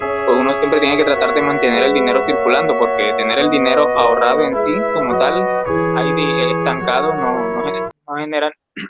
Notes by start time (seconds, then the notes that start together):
0.00 C#4 G#4 C#5 E5
1.13 A#3 F#4
1.70 G#3 B4
2.24 A#3 C#5
3.37 B3 B4 D#5
3.97 A#3
4.52 G#3 E4 E5
5.08 F#3 F#4 D#5
5.65 E3 G#4 C#5
6.77 F#3 F#4 A#4
7.35 E4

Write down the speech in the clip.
pues uno siempre tiene que tratar de mantener el dinero circulando, porque tener el dinero ahorrado en sí, como tal, ahí de- estancado, no, no, gener- no genera,